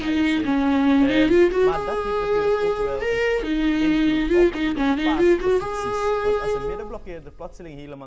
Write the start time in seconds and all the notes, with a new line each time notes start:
0.00 D#4
0.44 C#4
1.09 D#4
1.29 F4
1.50 F#4
1.73 G#4
3.01 A#4
3.43 D#4
4.29 F4
4.54 D#4
4.76 C#4
4.97 D#4
5.17 F4
5.40 F#4
5.60 G#4